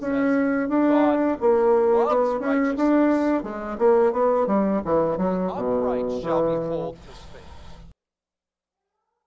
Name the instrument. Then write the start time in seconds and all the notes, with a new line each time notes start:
bassoon
0.00 C#4
0.68 D4
1.40 A#3
2.07 B3
2.39 C#4
2.76 D4
3.43 G#3
3.78 A#3
4.12 B3
4.46 G3
4.84 E3
5.17 F#3
5.55 B2
6.22 E3